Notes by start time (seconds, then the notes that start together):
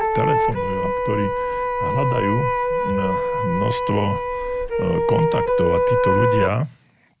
0.00 A4
0.54 B4
4.69 A#4
5.46 B4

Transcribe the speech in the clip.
telefonujú a ktorí hľadajú e, množstvo e, kontaktov a títo ľudia